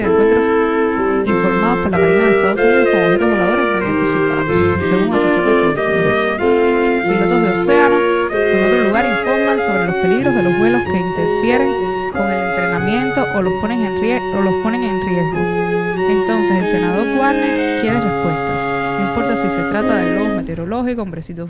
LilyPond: <<
  \new Staff \with { instrumentName = "trumpet" } { \time 4/4 \tempo 4 = 94 a'2 c''4 e''4 | f''8 dis''8 d''4 c''2 | d''4 dis''4 f''2 | cis''4 dis''4 f''8 dis''8 f''8 fis''8 |
gis''4 ais''2 f''4 | fis''4 ais''2. | gis''4 ais''4 gis''4. fis''8 | f''2. dis''4 | }
  \new Staff \with { instrumentName = "clarinet" } { \time 4/4 e'2 a'4 ais'4 | c''4 ais'2 a'8 g'8 | f'4 g'4 f'4 a'4 | ais'4 c''4 cis''8 c''8 cis''4~ |
cis''1~ | cis''1~ | cis''2. c''4 | gis'1 | }
  \new Staff \with { instrumentName = "viola" } { \time 4/4 c'2. g'4 | f'2 g'4 f'8 dis'8 | d'8 c'8 ais4 c'4 f'4~ | f'4 fis'4 gis'4. fis'8 |
f'4 fis'2 gis'4~ | gis'4 fis'2. | gis'4 fis'8 f'8 dis'8 cis'8 dis'4 | cis'2. dis'4 | }
  \new Staff \with { instrumentName = "tuba" } { \time 4/4 a4. g8 f4 g4 | a4 ais4 dis4 f4 | ais8 a8 g4 a4 f4 | ais4 gis8 fis8 cis'2 |
cis4 fis8 gis8 ais8 fis8 cis'4 | cis4 fis2. | f4 fis4 gis2 | cis2 cis'4 c'4 | }
>>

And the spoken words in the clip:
de encuentros informados por la Marina de Estados Unidos con objetos voladores no identificados, Ujú. según un asesor del Congreso. Pilotos de océano o en otro lugar informan sobre los peligros de los vuelos que interfieren con el entrenamiento o los ponen en, rie- o los ponen en riesgo. Entonces, el senador Warner quiere respuestas. No importa si se trata de globos meteorológicos, hombrecitos